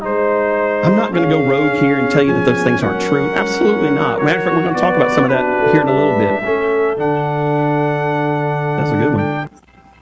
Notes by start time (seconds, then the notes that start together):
0.00 G#3 D#4 C5
1.11 C#4 G#4 F5
2.26 F3 G#5
2.80 F#3 A#4 F#5
4.17 F#4 C#5
4.73 B3 B4 D5
5.28 D4 F#4 B4
5.59 A3
5.85 G3 B4 E5
6.42 A3 C#4 A4
6.97 D3 D4 F#5
9.17 G5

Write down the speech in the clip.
I'm not going to go rogue here and tell you that those things aren't true. Absolutely not. Matter of fact, we're going to talk about some of that here in a little bit. That's a good one.